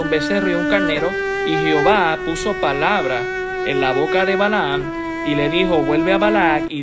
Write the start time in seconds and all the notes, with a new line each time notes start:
0.00 D4
0.98 G4
1.95 F#4
4.81 E4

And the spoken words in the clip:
un becerro y un carnero. Y Jehová puso palabra en la boca de Balaam y le dijo, vuelve a Balac y